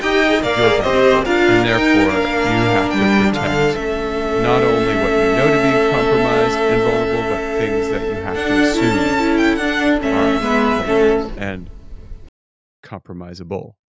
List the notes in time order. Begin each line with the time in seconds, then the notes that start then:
0.00 D#4 G4 D#5 G5
0.27 G#4
0.41 A#3 A#4 D5 F5
0.60 G#4
0.80 C4 G4 C5 D#5
1.24 D4 F4 A#4 F5
1.66 D#4 G5
2.09 A#3 D4 F5
2.89 G3 G5
3.32 D3 A4 F5
3.75 A3 C#4 E5
8.34 D4 F#5
8.73 C#4 E4 A5
8.94 D4
9.19 E4
9.37 G5
9.55 D4 F#5
10.00 A3 C#4 E5
10.40 G#3 B3 B4
10.85 A3 C#4 A4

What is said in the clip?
you're vulnerable. And therefore you have to protect not only what you know to be compromised and vulnerable, but things that you have to assume are vulnerable and compromisable.